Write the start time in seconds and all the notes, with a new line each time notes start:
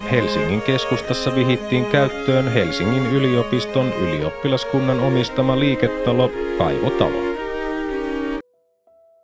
0.00 G#3 G#4 C5 D#5
0.50 A#3 C#5
1.05 C4 D#5
1.57 G#3
2.08 C#4 F5
2.62 C#5
3.12 G#3 D#5
3.70 C5
4.19 A#3 A#4 C#5
4.74 G4
4.99 F4
5.26 C4 D#4 C5
5.81 G#4
6.31 C#4 F4 A#4
6.84 G4
7.09 F4
7.34 D#4 G4
7.89 C#4